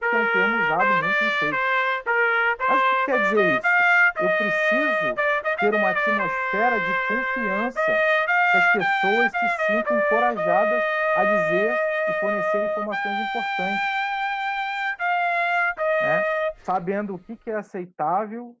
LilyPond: \new Staff \with { instrumentName = "trumpet" } { \time 4/4 \tempo 4 = 116 ais'4. c''8 d''4 c''4 | ais'4 c''4 d''8 dis''8 f''4 | dis''2 d''8 dis''16 f''16 dis''8 d''8 | c''2. dis''4 |
f''4 g''4 f''8 dis''8 d''4 | dis''1~ | dis''4 g''2.~ | g''4 f''4. dis''4. | }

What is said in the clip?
que é um termo usado muito em safety. Mas o que quer dizer isso? Eu preciso ter uma atmosfera de confiança que as pessoas se sintam encorajadas a dizer e fornecer informações importantes, né? Sabendo o que, é aceitável